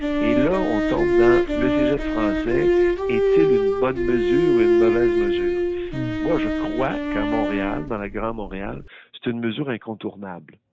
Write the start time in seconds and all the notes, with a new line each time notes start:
0.00 D4
0.51 D#4
0.97 F4
1.47 D4
1.98 D#4
2.48 F4
2.96 G4
3.95 F4
5.91 D#4
6.89 D4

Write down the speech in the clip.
Et là, on tombe dans le cégep français est-il une bonne mesure ou une mauvaise mesure? Hmm. Moi, je crois qu'à Montréal, dans la Grande Montréal, c'est une mesure incontournable.